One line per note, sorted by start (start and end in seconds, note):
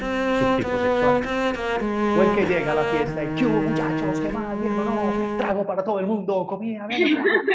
0.00 0.61 C4
0.62 1.23 B3
1.24 1.54 C4
1.54 1.80 A#3
1.80 2.41 G#3
2.49 3.06 A#3
3.06 4.29 D#3
4.31 5.52 G#3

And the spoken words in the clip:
Subtipo sexual. O el que llega a la fiesta y, ¿qué hubo muchachos? ¿Qué más? ¿Bien o no? Trago para todo el mundo, comida,